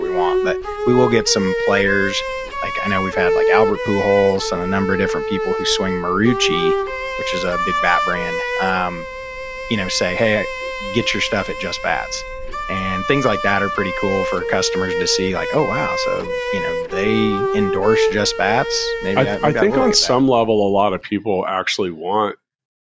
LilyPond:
\new Staff \with { instrumentName = "viola" } { \time 4/4 \tempo 4 = 96 fis'4 gis'4 ais'4 c''4 | cis''4 a'4 b'4 a'4~ | a'2 g'4 c''4 | d''4 b'4 c''2~ |
c''1 | d''2 c''4 ais'4~ | ais'8 b'8 c''4 b'4 g'4~ | g'8 a'8 ais'2~ ais'8 gis'8 | }